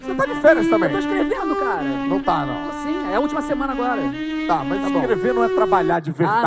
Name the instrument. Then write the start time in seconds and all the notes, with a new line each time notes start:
viola
0.01 C4
0.24 D4
0.45 E4
0.87 D4
1.35 G4
1.77 C#4
2.23 D4
3.69 C#4
4.12 D#4
4.60 C#4
5.04 F#4